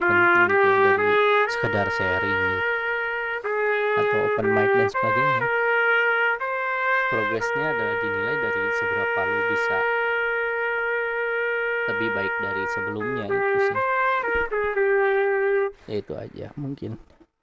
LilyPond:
\new Staff \with { instrumentName = "trumpet" } { \time 4/4 \tempo 4 = 122 f'4 g'4 gis'4 ais'4~ | ais'2. gis'4~ | gis'4 g'4 c''4 ais'4~ | ais'4 c''2 ais'4~ |
ais'1~ | ais'1~ | ais'2~ ais'8 gis'8 g'4 | c''4 ais'8 gis'8 g'2 | }